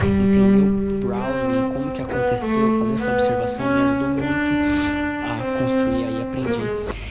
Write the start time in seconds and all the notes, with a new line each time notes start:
0.00 G3
1.19 C4
2.11 B3
2.41 A3
2.99 B3
3.58 C#4
4.20 D4
5.38 C4
6.46 A#3
6.58 G#3